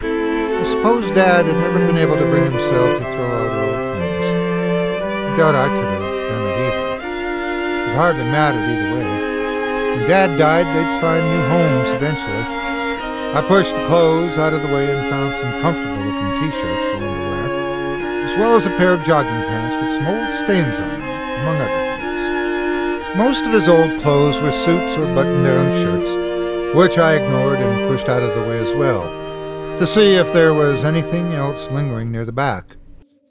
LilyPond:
<<
  \new Staff \with { instrumentName = "violin" } { \time 4/4 \tempo 4 = 60 a'4 b'4 c''8 d''8 e''4 | d''2 dis''4 f''4 | g''4 gis''4 f''2 | fis''8 f''8 dis''4 f''2 |
ais''4 gis''2 g''4~ | g''4 gis''2 g''4 | f''4 dis''4 d''2~ | d''4 dis''2. | }
  \new Staff \with { instrumentName = "violin" } { \time 4/4 e'8 fis'8 g'4. b'8 c''4~ | c''4 b'4 c''4 ais'4~ | ais'4 gis'4. ais'8 c''4 | ais'4. gis'2~ gis'8 |
cis''8 c''8 cis''4 ais'2~ | ais'4 c''4 ais'2 | c''4 a'4 ais'2~ | ais'1 | }
  \new Staff \with { instrumentName = "viola" } { \time 4/4 c'4 d'4 e'8 f'8 g'4 | a'4 g'2 f'4 | dis'2 cis'4 c'4 | cis'4 dis'2 cis'4~ |
cis'8 dis'8 f'2 dis'4~ | dis'2 f'4 dis'4 | c'4 f'2 g'4 | gis'8 f'8 g'2. | }
  \new Staff \with { instrumentName = "cello" } { \time 4/4 a4 g8 f8 e8 d8 c4 | f4 g4 c'4 d'4 | dis'4 c'4 cis'4 a4 | ais4 c'4 cis'2~ |
cis'4 cis4 d'4 dis'4 | d'4 c'4 d'4 dis'4 | a4 f4 ais4 g4 | ais4 dis2. | }
>>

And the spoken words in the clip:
I suppose Dad had never been able to bring himself to throw out her old things. I doubt I could have done it either. It hardly mattered either way. When Dad died, they'd find new homes eventually. I pushed the clothes out of the way and found some comfortable looking t shirts for him to wear, as well as a pair of jogging pants with some old stains on them, among other things. Most of his old clothes were suits or button down shirts, which I ignored and pushed out of the way as well to see if there was anything else lingering near the back.